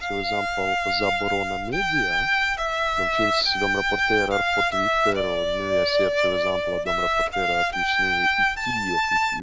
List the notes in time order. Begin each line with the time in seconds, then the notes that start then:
0.00 F5
1.71 G5
2.57 E5
3.44 G5
4.31 F5
4.71 E5
5.15 D5
6.85 E5
7.32 F5
7.72 G5
8.56 A5